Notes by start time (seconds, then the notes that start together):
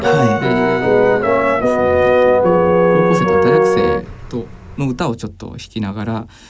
0.00 A#3 F#4 C#5 F#5
0.41 F#3 E4 A#4
0.81 G#3 D#4 B4
1.19 A#3 C#4 C#5 E5
1.61 B3 F#4 D#5
2.42 F3 G#4 C#5
3.21 F#3 A#3 F#4